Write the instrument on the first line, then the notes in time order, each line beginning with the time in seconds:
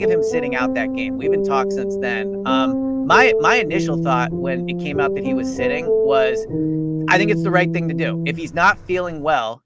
tuba
0.00 A3
0.31 B3
0.58 C4
1.22 G3
2.46 C4
3.10 A3
3.68 E3
4.31 F3
4.93 G3
5.24 C4
5.58 B3
5.84 A3
6.49 D#3
7.11 E3